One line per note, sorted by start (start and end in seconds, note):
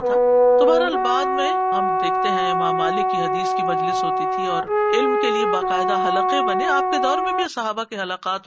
0.00 0.91 B3
0.91 4.66 F#4
4.67 5.60 G#4
5.60 7.47 F#4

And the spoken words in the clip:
تھا۔ تو بہرحال بعد میں ہم دیکھتے ہیں امام مالک کی حدیث کی مجلس ہوتی تھی اور علم کے لیے باقاعدہ حلقے بنے۔ آپ کے دور میں بھی صحابہ کے حلقات